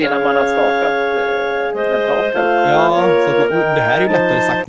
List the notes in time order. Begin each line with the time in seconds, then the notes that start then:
0.00 C#3 G#4 C#5 F5
1.73 G#3 C5 D#5
2.33 A3 F4 F5
2.90 A#3 A#4 C#5
3.48 D#3 D#4 G5
4.06 F3 C5 A5